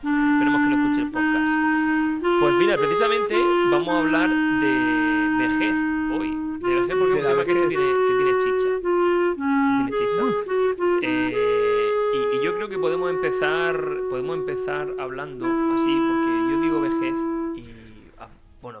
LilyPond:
\new Staff \with { instrumentName = "clarinet" } { \time 4/4 \tempo 4 = 109 d'2 dis'2 | f'4 gis'4 f'4 dis'4~ | dis'1 | f'8 fis'8 gis'8 f'8 fis'2 |
f'4 cis'4 gis'4 fis'8 f'8 | dis'8 gis'2~ gis'8 fis'4~ | fis'1 | e'1 | }